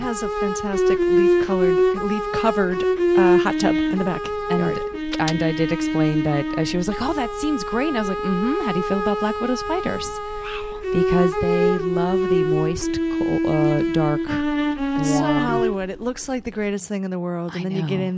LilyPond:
\new Staff \with { instrumentName = "viola" } { \time 4/4 \tempo 4 = 122 gis'4. fis'8 f'4 fis'4 | gis'4. fis'8 f'4 dis'4 | gis'2 dis'2~ | dis'2 gis'2~ |
gis'1~ | gis'2 fis'4 gis'4 | fis'2 e'2~ | e'4 d'4 cis'4 d'8 fis'8 | }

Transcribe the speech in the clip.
has a fantastic leaf colored, leaf covered uh, hot tub in the back and yard. and I did explain that uh, she was like, "Oh, that seems great." And I was like, "Mm-hmm. How do you feel about black widow spiders?" Wow. Because they love the moist, cold, uh, dark, It's warm so Hollywood. It looks like the greatest thing in the world, and I then you get in